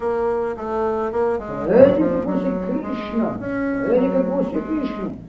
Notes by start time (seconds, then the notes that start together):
0.00 A#3
0.57 A3
1.11 A#3
1.38 G#3
1.71 F#3
1.98 F3
2.25 F#3
2.81 G#3
3.39 C#4
3.95 F#3
4.52 G#3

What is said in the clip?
Па еди какво си Кришна, па еди какво си Кришна,